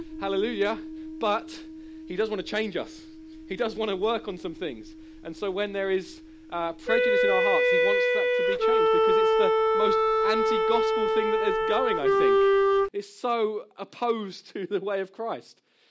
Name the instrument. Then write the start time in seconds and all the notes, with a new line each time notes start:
clarinet
0.00 D#4
6.86 B4
8.59 A4
12.02 G4